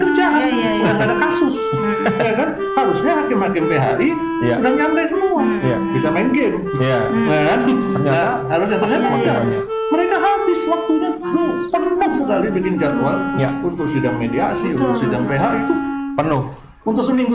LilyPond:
\new Staff \with { instrumentName = "clarinet" } { \time 4/4 \tempo 4 = 118 d'4 e'4 f'4 a'4~ | a'4 g'2 a'8 g'16 f'16 | e'4 a'4 g'8 f'8 e'4~ | e'4 g'2.~ |
g'4 a'4 ais'8 g'8 a'4~ | a'2 f'4 fis'8 dis'8 | c'8 cis'16 dis'16 cis'2 dis'4 | cis'8 f'8 fis'8 f'16 dis'16 cis'2 | }